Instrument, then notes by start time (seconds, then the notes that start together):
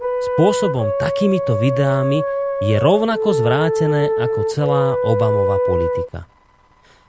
horn
0.00 B4
0.78 C#5
3.06 A4
4.58 B4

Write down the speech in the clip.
spôsobom, takýmito videami je rovnako zvrátené ako celá Obamová politika.